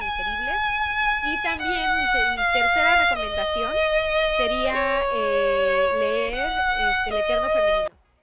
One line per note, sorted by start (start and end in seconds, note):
0.00 1.58 G#5
1.59 2.37 F#5
2.37 3.15 F5
3.15 4.73 D#5
4.74 6.32 C#5
6.32 7.10 F#5
7.10 7.88 D#5